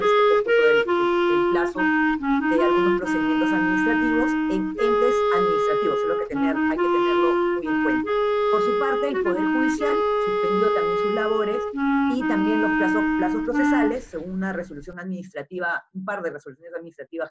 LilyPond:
\new Staff \with { instrumentName = "clarinet" } { \time 4/4 \tempo 4 = 138 gis'4 ais'4 f'2 | dis'4 cis'8 dis'8 f'4 dis'4~ | dis'2. gis'4~ | gis'2~ gis'8 cis'8 dis'8 f'8~ |
f'4. dis'4 gis'4.~ | gis'4 fis'16 f'16 dis'4 gis'4.~ | gis'2. cis'4 | dis'2. d'4 | }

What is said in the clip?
este cómputo del, plazo de algunos procedimientos administrativos en entes administrativos, es lo que tener, hay que tenerlo muy en cuenta. Por su parte, el Poder Judicial suspendió también sus labores y también los plazos, plazos procesales, según una resolución administrativa, un par de resoluciones administrativas